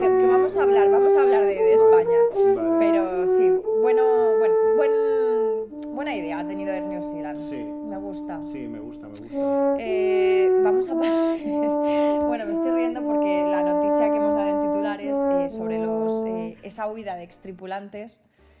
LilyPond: \new Staff \with { instrumentName = "horn" } { \time 4/4 \tempo 4 = 116 fis'4 g'2 a'4 | ais'8 g'8 e'4 fis'4 a'4~ | a'2. d'4~ | d'1~ |
d'2 cis'4 fis'4~ | fis'4 e'4 d'2 | e'4 d'2.~ | d'4 cis'4 a2 | }